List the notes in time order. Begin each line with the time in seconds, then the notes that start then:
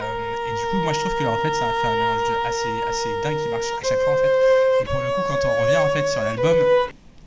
0.00 A#4
3.82 C5
4.86 C#5
6.37 B4